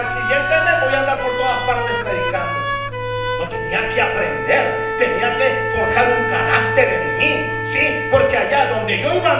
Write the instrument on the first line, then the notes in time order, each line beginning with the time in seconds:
oboe
0.02 F#4
1.17 B4
1.75 A#4
2.05 B4
2.33 C#5
2.91 B4
3.50 A4